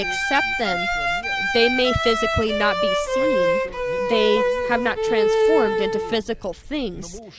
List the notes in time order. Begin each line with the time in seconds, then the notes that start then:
0.00 G5
0.64 F5
1.22 G5
1.83 E5
2.48 D5
3.06 C5
3.72 B4
4.95 A4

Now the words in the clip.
accept them. They may physically not be seen, they have not transformed into physical things